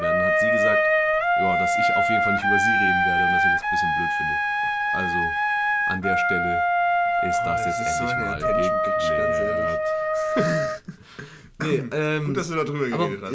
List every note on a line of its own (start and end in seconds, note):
0.00 1.20 D#5
1.20 2.40 F5
2.41 3.61 G5
3.62 6.02 G#5
6.02 8.41 F5
8.41 10.81 D#5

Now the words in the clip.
werden. Hat sie gesagt, ja, dass ich auf jeden Fall nicht über sie reden werde und dass ich das ein bisschen blöd finde. Also an der Stelle ist das, das jetzt ist so endlich eine mal Attention Bitch, ganz geklärt. nee, ähm, Gut, dass du darüber geredet aber, hast.